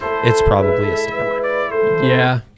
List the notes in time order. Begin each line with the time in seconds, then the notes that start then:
0.00 A3 E4 A4 C5
0.56 G#3 B4 E5
0.82 A4
1.13 B4
1.42 D5
1.70 A3 A4 C5
2.00 C4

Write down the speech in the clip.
It's probably a stay away. Yeah.